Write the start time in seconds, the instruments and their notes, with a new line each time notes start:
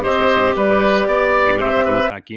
0.00 bassoon C4, clarinet G4, oboe C5, flute D#5
0.56 bassoon G3, oboe B4, flute D5
1.06 bassoon B3, oboe D5
1.58 bassoon C4, oboe C5, flute E5
1.85 oboe B4